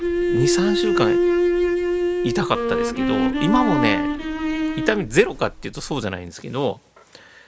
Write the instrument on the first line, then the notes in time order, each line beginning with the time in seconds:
viola
0.00 F4
2.52 A#3
2.95 C4
3.33 D4
4.18 D#4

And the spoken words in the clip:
23週間 痛かったですけど今もね痛みゼロかっていうとそうじゃないんですけど